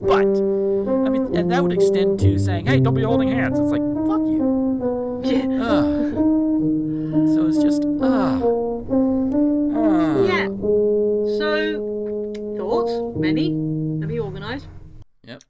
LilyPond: \new Staff \with { instrumentName = "tuba" } { \time 4/4 \tempo 4 = 137 g2 c'4 f4 | g4 g,4 c4 c'4 | d'4 dis'4 c'4 b4 | c'4 d'4 dis'4 dis4~ |
dis16 dis'4 d'4 c'4 ais8.~ | ais16 c'4 d'4 dis'4 g8.~ | g16 gis2.~ gis8.~ | gis4 ais4 dis2 | }